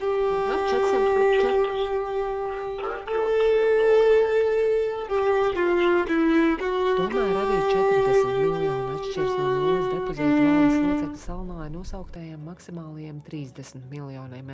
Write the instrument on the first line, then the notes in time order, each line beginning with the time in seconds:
violin
0.00 G4
3.05 A4
5.08 G4
5.55 F4
6.08 E4
6.59 F#4
7.11 G4
9.14 F#4
10.14 D4